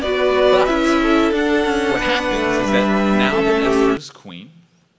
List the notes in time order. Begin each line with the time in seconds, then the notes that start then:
0.00 B3 F#4 B4 D5
0.65 C#4 E4 E5
1.02 A4
1.31 D4 F#5
1.64 C#4
1.98 B3 B4
2.32 A3
2.64 G3 E5
3.30 A3 C#4 A4
3.63 G4